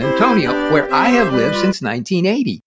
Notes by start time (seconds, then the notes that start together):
0.00 C4 E4 G4 C5
0.41 B3 D4 D5
0.88 C4 E5
1.09 G4 C5
1.30 G3 B4 D5
1.51 F4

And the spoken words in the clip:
Antonio, where I have lived since 1980.